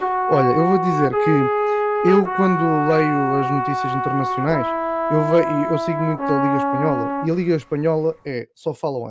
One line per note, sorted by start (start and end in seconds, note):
0.00 1.12 F#4
1.12 2.24 G#4
2.25 4.49 F#4
4.51 6.17 E4
6.17 7.29 C#4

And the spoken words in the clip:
Olha, eu vou dizer que eu, quando leio as notícias internacionais, eu, ve, eu sigo muito a Liga Espanhola e a Liga Espanhola é só falam